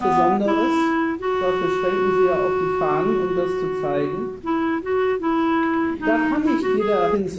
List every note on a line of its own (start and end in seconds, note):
0.00 0.39 B3
0.45 1.19 E4
1.19 4.39 F#4
4.43 4.82 E4
4.82 5.19 F#4
5.19 5.98 E4
5.98 6.38 D#4
6.44 6.61 E4
6.61 6.78 F#4
6.78 7.18 G#4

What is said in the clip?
Besonderes. Dafür schwenken sie ja auch die Fahnen, um das zu zeigen. Da kann nicht jeder Hinz